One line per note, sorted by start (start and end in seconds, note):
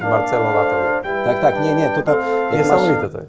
0.00 0.50 A#3
0.00 1.03 D4
0.00 0.54 D5
0.00 1.02 F5
0.50 1.01 A3
0.50 1.04 C5
1.03 2.04 G3
1.03 1.53 E4
1.03 2.07 B4
1.03 2.04 G5
1.53 2.04 D4
2.05 2.56 A3
2.05 2.55 C4
2.05 3.05 A4
2.05 3.05 F5
2.55 3.05 B3
2.55 3.05 D4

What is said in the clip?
I Marcelo latał, wiesz. Tak, tak, nie, nie, to tam... Niesamowite to jest.